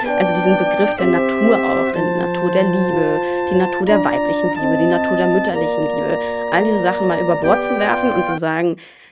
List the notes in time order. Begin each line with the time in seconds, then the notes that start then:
0.00 B3 D4 D5 G5
0.98 C4 G4 C5 E5
1.92 F3 F4 A5
2.91 F4
3.84 D4 D5 A#5
4.55 C4 D#5 A5
5.51 A#3 D5 A#5
7.41 B3 G4 G5
7.88 F4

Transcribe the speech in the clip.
Also diesen Begriff der Natur auch, der Natur der Liebe, die Natur der weiblichen Liebe, die Natur der mütterlichen Liebe, all diese Sachen mal über Bord zu werfen und zu sagen,